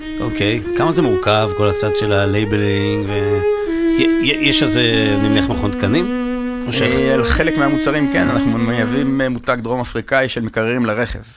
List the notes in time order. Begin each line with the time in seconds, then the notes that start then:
0.00 D#4
0.63 F4
0.92 F#4
1.23 G#4
2.44 A#4
3.08 G#4
3.66 E4
4.27 D#4
4.89 C#4
5.50 B3
6.74 A#3
7.34 D#4
7.97 C#4
8.55 B3